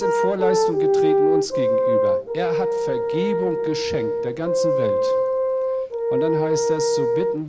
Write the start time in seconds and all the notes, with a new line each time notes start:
0.00 A#4
0.39 A4
0.72 G4
1.50 C5
2.26 A#4
4.42 C5
5.90 A#4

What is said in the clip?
in Vorleistung getreten uns gegenüber. Er hat Vergebung geschenkt der ganzen Welt. Und dann heißt es, so bitten